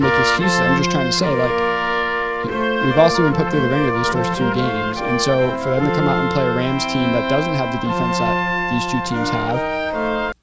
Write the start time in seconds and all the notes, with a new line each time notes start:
0.00 A#3 F4 A#4 D5
0.39 F3 A4 C5
0.80 C5
1.23 A#3 A#4 D5
2.46 A3 C5
2.89 A#3 D5
3.13 A#4
3.30 F3 A4 C5
3.51 A3 C5
3.70 A#3 D5
3.93 A#4
4.12 F3 A4 C5
4.35 G3 A#4
4.55 A3 C5 F5
4.95 A#3 D5 G5
5.36 C4 E4 C5
5.59 F5
5.79 F3 A4
6.62 C4 E4 G5
7.84 F3 F4 A5
9.10 D4 A#4 F5
9.51 D#4 G5
9.91 A3 C5 F5